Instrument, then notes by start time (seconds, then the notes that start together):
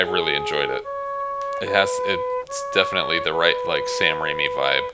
saxophone
0.00 G#4
0.81 C#5
1.62 B4
2.45 C#5
3.29 B4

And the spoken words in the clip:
really enjoyed it. It has it's definitely the right like Sam Raimi vibe